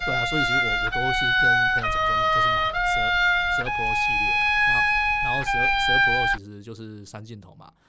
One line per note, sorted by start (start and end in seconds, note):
0.00 0.90 F5
0.91 1.82 F#5
1.82 2.73 D#5
2.73 3.64 F5
3.65 5.45 G#5
5.45 6.36 G5